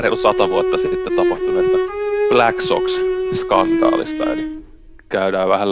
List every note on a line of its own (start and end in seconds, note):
0.00 1.08 F#4
1.08 1.35 F4
1.36 1.87 F#4
1.87 2.42 G#4
2.43 3.51 F#4
3.52 4.04 E4
4.04 4.58 D#4